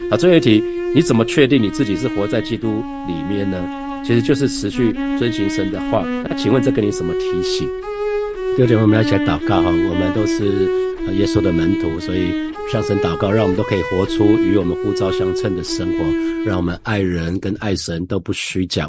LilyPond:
\new Staff \with { instrumentName = "viola" } { \time 4/4 \tempo 4 = 115 f'2. dis'4~ | dis'4 cis'2.~ | cis'4 b8 cis'8 dis'4 cis'8 b8 | cis'4 fis'2 gis'4 |
fis'8 e'8 d'4 e'4 d'8 e'8 | fis'4 e'2 dis'4 | gis'4. a'8 b'4 e'4 | fis'2 e'2 | }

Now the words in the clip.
好，最后一题，你怎么确定你自己是活在基督里面呢？其实就是持续遵循神的话。那请问这给你什么提醒？弟兄姐妹，我们要一起来祷告哈。我们都是呃耶稣的门徒，所以向神祷告，让我们都可以活出与我们呼召相称的生活，让我们爱人跟爱神都不虚假。